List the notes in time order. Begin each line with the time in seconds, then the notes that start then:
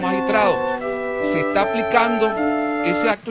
0.00 C4 F#4 C5 A5
0.41 B3
0.80 G4 B4 E5
1.20 D4
1.56 C#4 A4 E5 G5
2.35 D4 F5
2.76 D5